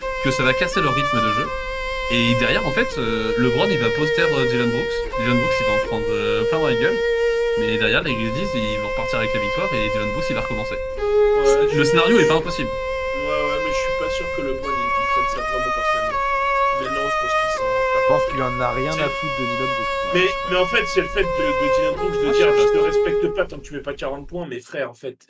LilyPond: \new Staff \with { instrumentName = "viola" } { \time 4/4 \tempo 4 = 82 c''4 d''4 c''2 | ais'2. c''4 | ais'2. c''4~ | c''2. gis'4 |
ais'4 c''2. | cis''4 dis''4 cis''4 dis''4 | c''4 cis''2.~ | cis''4 c''4 gis'2 | }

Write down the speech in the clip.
que ça va casser leur rythme de jeu. Et derrière, en fait, euh, LeBron, il va poster euh, Dylan Brooks. Dylan Brooks, il va en prendre euh, plein dans la gueule. Mais derrière, les Grizzlies, ils vont repartir avec la victoire et Dylan Brooks, il va recommencer. Ouais, je- le scénario est pas impossible. Ouais, ouais, mais je suis pas sûr que LeBron il, il prenne ça vraiment personnellement. En fait. Maintenant, je pense qu'il s'en tape. Je pense qu'il en a rien à foutre de Dylan Brooks. Ouais, Mais, mais en fait, c'est le fait de, de Dylan Brooks de Ah, dire je te respecte pas tant que tu mets pas 40 points, mais frère, en fait,